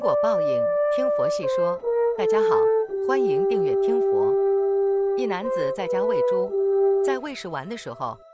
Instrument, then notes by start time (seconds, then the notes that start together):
horn
0.00 D5
1.42 C5
1.82 A#4
2.15 A4
2.88 G4
5.41 C5
5.77 B4
6.49 G4